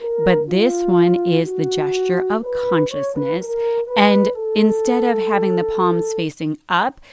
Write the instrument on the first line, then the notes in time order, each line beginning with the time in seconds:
horn
0.00 A#4
0.47 F4
1.43 F#4
2.42 B4
2.90 C#5
3.15 B4
3.40 A#4
3.87 B4
4.35 A4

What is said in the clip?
but this one is the gesture of consciousness. And instead of having the palms facing up,